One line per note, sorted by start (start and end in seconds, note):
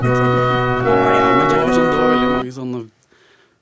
0.00 0.81 B2
0.00 0.83 B3
0.00 2.42 F#4
0.00 0.82 D#5
0.83 1.64 A#3
0.83 1.64 C#4
0.83 1.65 E5
1.64 2.42 B3
1.64 2.42 D#5